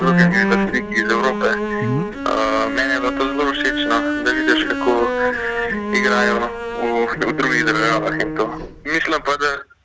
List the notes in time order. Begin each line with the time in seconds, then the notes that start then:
0.00 F3
0.31 G3
0.70 G#3
2.13 C#4
3.55 D4
4.25 D#4
4.64 C#4
4.98 B3
5.34 A#3
5.71 G#3
6.41 A#3
7.16 D#3